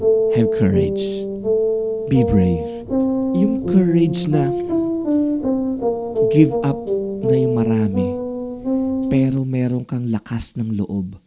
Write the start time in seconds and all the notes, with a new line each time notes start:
0.00 A3
0.71 G3
1.43 A3
2.14 A#3
2.89 C4
3.64 F3
4.31 F4
4.69 E4
5.04 D4
5.42 C4
5.81 A#3
6.13 A3
6.50 A#3
6.86 G3
7.22 A3
7.93 B3
8.64 C4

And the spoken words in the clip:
have courage. Be brave. Yung courage na give up na yung marami pero meron kang lakas ng loob